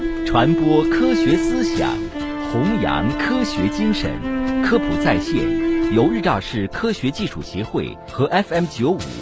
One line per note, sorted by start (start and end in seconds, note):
0.00 2.11 E4
2.12 4.21 D4
4.21 4.72 C4
4.72 5.25 D4
5.25 6.30 E4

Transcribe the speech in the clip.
传播科学思想，弘扬科学精神。科普在线 由日照市科学技术协会和 FM 九五